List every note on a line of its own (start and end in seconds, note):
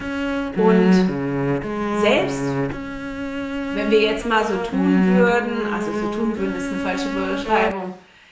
0.00 0.52 C#4
0.56 1.08 F#3
1.08 1.62 C#3
1.62 2.16 G#3
2.16 2.70 C#3
2.71 4.20 C#4
4.20 4.72 A#3
4.72 5.26 F#3
5.28 6.36 G#3
6.36 7.44 C#4
7.44 7.71 A3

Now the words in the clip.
Und selbst wenn wir jetzt mal so tun würden, also so tun würden ist eine falsche Beschreibung,